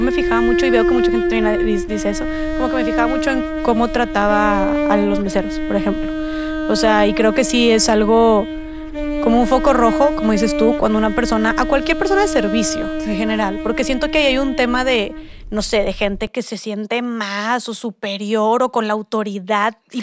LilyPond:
\new Staff \with { instrumentName = "viola" } { \time 4/4 \tempo 4 = 126 f'1 | dis'1~ | dis'4 d'2 dis'4~ | dis'1~ |
dis'2~ dis'8. d'4 dis'16~ | dis'4.~ dis'16 d'4 dis'4~ dis'16~ | dis'1~ | dis'1 | }